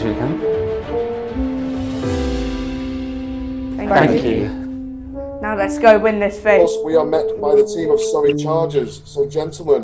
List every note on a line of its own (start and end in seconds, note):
0.00 0.39 D#4
0.39 0.84 A3
0.90 1.34 A#3
1.34 5.13 C4
5.13 5.57 C#4
5.59 5.99 D4
5.99 6.44 G#3
6.47 6.90 A3
6.90 7.12 B3
7.13 7.36 A3
7.37 7.82 G#3
7.83 8.23 A3
8.23 8.68 D3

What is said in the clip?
if you can. Thank, Thank you. you. Now let's go win this Of thing. course, we are met by the team of Surrey Chargers. So, gentlemen,